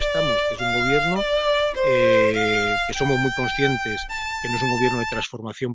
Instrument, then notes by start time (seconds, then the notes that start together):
violin
0.00 D5
0.58 F5
1.15 D5
1.75 C5
2.33 F5
2.94 G5
4.08 A5